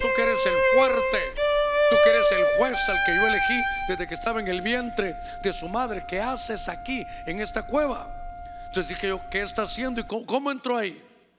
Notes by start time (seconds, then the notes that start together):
0.00 C5
1.37 D5
2.71 G5
4.03 F5